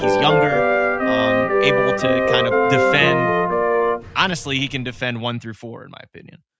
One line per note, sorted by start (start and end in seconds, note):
0.00 0.25 G3
0.00 0.50 D4
0.00 0.24 B4
0.00 0.25 G5
0.24 0.50 A3
0.24 0.46 C5
0.24 0.99 F5
0.46 0.99 B3
0.46 2.50 G4
0.46 0.96 D5
0.99 1.47 C4
0.99 1.50 C5
0.99 1.49 D#5
1.47 1.97 G3
1.47 2.00 B4
1.47 1.99 D5
1.99 2.25 C4
1.99 2.98 C5
1.99 2.49 D#5
2.26 2.49 A#3
2.49 2.73 A3
2.49 3.00 C4
2.49 2.99 F5
2.73 2.98 G3
2.98 3.48 F3
2.98 4.01 F4
2.98 3.23 A#4
2.98 3.49 D#5
3.25 3.50 A4
3.48 3.98 A#3
3.48 4.01 A#4
3.48 4.00 D5